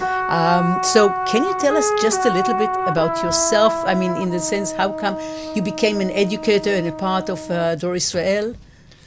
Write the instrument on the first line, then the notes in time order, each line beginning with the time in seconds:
trombone
0.00 F#4
1.69 G#4
2.11 F#4
2.99 E4
4.27 D#4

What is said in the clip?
Um, so, can you tell us just a little bit about yourself? I mean, in the sense, how come you became an educator and a part of uh, Dror Israel?